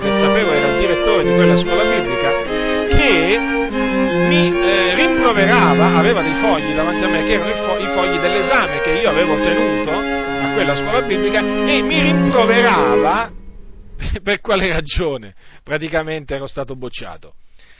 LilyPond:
<<
  \new Staff \with { instrumentName = "violin" } { \time 4/4 \tempo 4 = 146 d''4 f''4 d''4 c''4 | f''4 cis''4 dis''4 f''4 | g''4 gis''2 g''4~ | g''4 f''2 g''4 |
gis''2 dis''4 f''4~ | f''4 g''4 gis''2 | f''2. dis''4~ | dis''4 cis''2 b'4 | }
  \new Staff \with { instrumentName = "violin" } { \time 4/4 ais'4 c''4. ais'8 a'4 | c''4 ais'4 gis'2 | ais'4 c''2 cis''4 | c''8 ais'8 gis'2 ais'4 |
c''2. cis''4~ | cis''2 c''2 | gis'1~ | gis'2 ais'4 gis'4 | }
  \new Staff \with { instrumentName = "viola" } { \time 4/4 g'4 f'2.~ | f'2 dis'4 cis'4~ | cis'4 c'4 f'2 | e'4 c'2 cis'4 |
dis'2 gis'2~ | gis'4 ais'4 dis'2 | cis'2. c'4~ | c'4 cis'4 ais4 dis'4 | }
  \new Staff \with { instrumentName = "cello" } { \time 4/4 g4 a4 ais4 f4 | a4 ais4 c'4 cis'4 | ais4 gis8 g8 f4 ais4 | c'4 f2 ais4 |
gis2. cis'4 | c'4 ais4 gis2 | cis'4 cis2 gis4~ | gis4 f4 g4 gis4 | }
>>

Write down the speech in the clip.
che sapevo era il direttore di quella scuola biblica, che mi eh, rimproverava, aveva dei fogli davanti a me che erano fo- i fogli dell'esame che io avevo tenuto a quella scuola biblica e mi rimproverava per quale ragione praticamente ero stato bocciato.